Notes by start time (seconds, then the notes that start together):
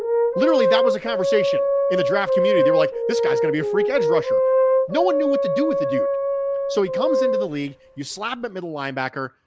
0.00 A#4
0.32 C5
1.02 C#5
2.25 C5
2.92 A#4
3.58 G#4
3.94 A#4
4.22 C5
4.89 C#5
6.85 C5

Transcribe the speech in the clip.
Literally, that was a conversation in the draft community. They were like, this guy's going to be a freak edge rusher. No one knew what to do with the dude. So he comes into the league. You slap him at middle linebacker.